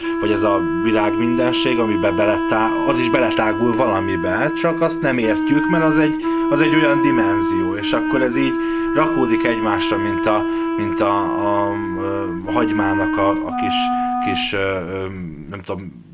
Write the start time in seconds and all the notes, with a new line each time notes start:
0.00 E4
5.19 D#4
6.20 E4
7.75 D#4
8.28 E4
12.43 D#4
13.46 B3